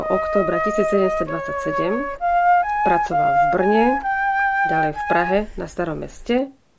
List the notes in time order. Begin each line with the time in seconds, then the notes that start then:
0.00 D#5
1.26 C#5
2.19 F5
2.62 G#5
3.11 F5
3.56 G#5
4.02 G5
4.94 G#5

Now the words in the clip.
októbra 1727, pracoval v Brne, ďalej v Prahe na Starom meste,